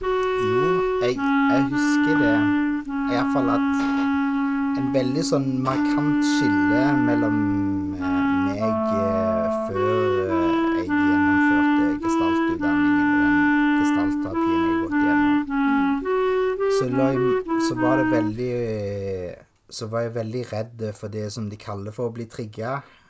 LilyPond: \new Staff \with { instrumentName = "clarinet" } { \time 4/4 \tempo 4 = 105 fis'2 cis'4 d'4~ | d'4 cis'2.~ | cis'2 d'2~ | d'2 cis'4 a4~ |
a4 fis'4 e'4 d'4~ | d'4 e'4 d'2~ | d'4 e'4 d'4 cis'4 | fis'4 g'8 cis'8 fis'8 e'8 dis'4 | }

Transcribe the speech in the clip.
Jo, jeg, jeg husker det Iallfall at en veldig sånn markant skille mellom eh, meg eh, før eh, jeg gjennomførte gestaltutdanningen og den gestaltterapien jeg har gått igjennom. Så, så var det veldig Så var jeg veldig redd for det som de kaller for å bli trigga.